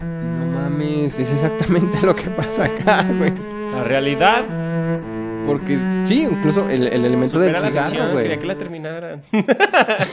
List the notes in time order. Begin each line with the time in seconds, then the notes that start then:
0.00 E3
1.12 A3
1.67 G#3
2.26 A3
2.80 F#3
3.37 G#3
3.95 A3
4.48 E3
5.02 A2
5.59 F#3
6.17 G3
6.74 A3
7.30 D3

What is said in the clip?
No mames, es exactamente lo que pasa acá, güey. La realidad. Porque sí, incluso el, el elemento Supera del la ficción. cigarro, güey. Quería que la terminaran.